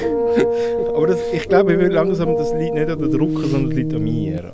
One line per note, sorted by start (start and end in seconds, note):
0.00 1.46 A#3
1.47 2.21 G3
2.23 2.95 A#3
2.95 4.38 D#3